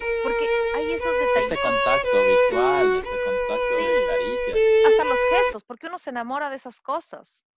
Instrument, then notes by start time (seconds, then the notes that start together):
violin
0.00 A#4
0.99 B4
1.54 C#5
2.04 B4
2.51 F#4
3.04 B4
4.53 A4
5.01 B4